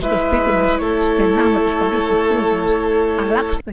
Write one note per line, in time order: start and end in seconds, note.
0.00 0.80 G#3
0.00 3.61 E4
0.00 0.80 B4
0.00 0.78 E5
0.78 3.60 A3
0.78 3.60 A4
0.78 3.58 C#5